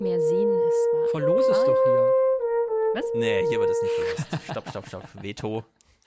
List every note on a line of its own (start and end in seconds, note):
0.00 1.19 A#4
1.19 2.39 C5
2.39 2.67 A#4
2.67 2.98 A4
3.00 4.21 A#4